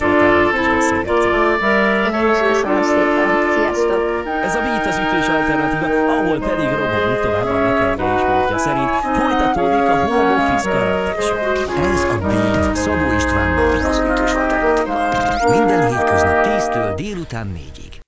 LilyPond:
<<
  \new Staff \with { instrumentName = "flute" } { \time 4/4 \tempo 4 = 113 d''4 a'4 d''4 e''4~ | e''4 d''2. | g''1 | dis''2 e''4 fis''4 |
gis''4. fis''8 f''4 fis''8 f''8 | dis''2 cis''4 dis''4 | c''2 dis''2 | f''2 dis''2 | }
  \new Staff \with { instrumentName = "oboe" } { \time 4/4 a'2 d''2 | cis''4 a'2 ais'4~ | ais'1 | c''2 cis''4 b'4~ |
b'8 cis''8 dis''4 cis''2~ | cis''4 c''4 gis'4 ais'4 | gis'2~ gis'8 f'8 g'4 | c''4 ais'8 gis'8 g'2 | }
  \new Staff \with { instrumentName = "clarinet" } { \time 4/4 f'4 e'4 f'4 ais'4 | a'8 g'8 f'2. | dis'1~ | dis'4 gis'2 fis'4 |
e'4 dis'4 gis'4 cis'4 | ais'4 gis'8 fis'8 f'4 dis'4~ | dis'1~ | dis'4 d'4 ais2 | }
  \new Staff \with { instrumentName = "bassoon" } { \time 4/4 d'4 c'4 ais8 a8 g4 | a4 d'2 ais4 | dis'2. dis4 | gis2 cis'4 dis'4 |
e'4 c'4 cis'4 ais8 gis8 | fis4 gis4 cis4 g4 | gis4. ais8 c'4. ais8 | gis4 ais4 dis2 | }
>>